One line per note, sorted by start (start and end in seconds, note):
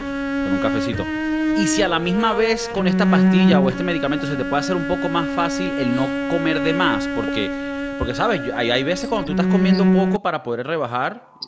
0.00 0.92 C#4
0.94 1.84 D#4
1.84 2.76 A#3
2.78 3.70 F#3
3.73 9.27 C#4
9.28 10.16 F#3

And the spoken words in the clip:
con un cafecito. Y si a la misma vez con esta pastilla o este medicamento se te puede hacer un poco más fácil el no comer de más, porque porque, ¿sabes? Hay, hay veces cuando tú estás comiendo poco para poder rebajar,